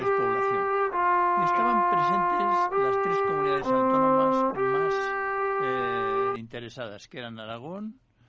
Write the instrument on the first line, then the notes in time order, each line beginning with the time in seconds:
trombone
0.00 G4
0.92 F4
2.71 G4
3.63 C4
4.55 G4